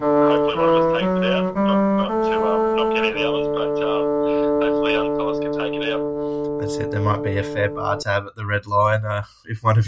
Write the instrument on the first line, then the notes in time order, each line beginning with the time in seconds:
bassoon
0.00 D3
0.54 E3
1.00 F#3
1.54 G3
2.07 A3
3.13 D3